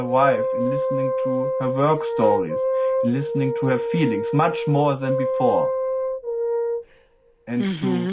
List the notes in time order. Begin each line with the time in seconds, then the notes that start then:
0.00 C5
1.87 A#4
2.48 C5
3.12 A#4
4.99 C5
6.23 A#4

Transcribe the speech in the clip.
wife, in listening to her work stories, in listening to her feelings, much more than before. And Mhm.